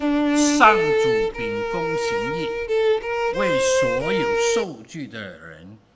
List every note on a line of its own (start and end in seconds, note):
0.00 0.64 D4
0.64 1.31 A4
1.34 2.67 A#4
2.67 3.01 A4
3.02 3.33 A#4
3.33 4.00 C5
4.00 4.64 A#4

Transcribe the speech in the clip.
上主秉公行义，为所有受惧的人